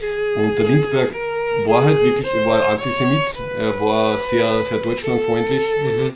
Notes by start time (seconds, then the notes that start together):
0.00 G#4
1.12 A#4
1.68 G#4
2.23 C5
2.77 C#5
3.34 B4
5.02 A4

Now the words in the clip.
Und der Lindbergh war halt wirklich, er war Antisemit, er war sehr, sehr deutschlandfreundlich Mhm.